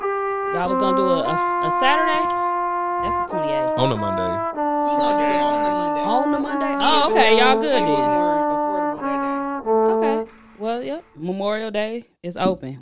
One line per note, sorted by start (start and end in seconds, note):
0.00 0.63 G4
0.63 1.24 C4
1.24 3.29 F4
3.31 3.94 D#4
3.95 4.54 E4
4.54 6.44 D4
6.49 7.07 C#4
7.07 7.70 A3
7.70 8.97 D4
9.00 9.63 C#4
9.63 10.26 A3